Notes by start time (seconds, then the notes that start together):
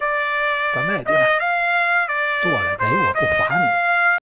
0.00 D5
1.05 D#5
1.40 F5
2.07 D5
2.79 C5
3.14 D#5
3.49 F5